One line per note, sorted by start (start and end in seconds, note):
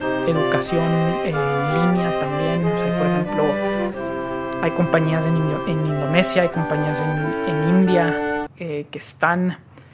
0.00 0.65 C3
0.00 0.32 D#4
0.00 0.66 G4
0.00 0.30 C5
0.32 0.65 F4
0.32 0.65 D5
0.65 1.29 C4
0.65 1.31 G4
0.65 1.31 C5
0.65 1.30 D#5
1.29 1.94 B3
1.29 1.64 G#4
1.29 1.97 D5
1.29 1.95 F5
1.66 2.59 G4
1.95 2.60 C4
1.95 3.24 C5
1.95 2.27 D#5
2.28 2.61 D5
2.59 3.27 F3
2.59 2.92 G#4
2.59 3.24 D#5
2.92 3.24 F4
3.24 3.92 G3
3.24 3.57 D4
3.24 3.90 B4
3.24 3.89 D5
3.59 3.74 G4
3.74 3.90 F4
3.92 5.87 C3
3.92 5.89 E4
3.92 7.16 G4
3.92 5.87 C5
5.87 6.52 C4
5.87 6.52 E5
6.52 7.17 B3
6.52 7.17 D4
6.52 7.83 G5
7.16 7.82 C#4
7.16 7.82 E4
7.16 8.47 A4
7.82 8.47 D4
7.82 8.47 F#5